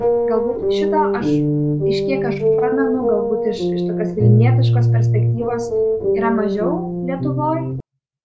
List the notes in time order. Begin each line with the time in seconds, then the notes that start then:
0.00 A#3
0.60 G3
1.22 D3
1.79 G3
2.39 A3
3.01 A#3
3.58 F3
4.18 A#2
5.41 A#3
5.69 A3
6.02 G3
6.59 F3
7.19 C3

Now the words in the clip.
galbūt šitą aš, iš kiek aš pamenu, galbūt iš, iš tokios vilnietiškos perspektyvos yra mažiau Lietuvoje.